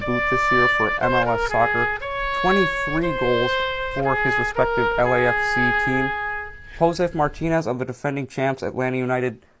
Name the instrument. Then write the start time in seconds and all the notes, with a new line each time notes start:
oboe
0.00 D5
1.00 C5
1.25 A#4
1.49 G#4
2.01 C#5
3.02 C5
4.04 G#4
4.55 A#4
5.03 G#4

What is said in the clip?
Boot this year for MLS Soccer. 23 goals for his respective LAFC team. Josef Martinez of the defending champs Atlanta United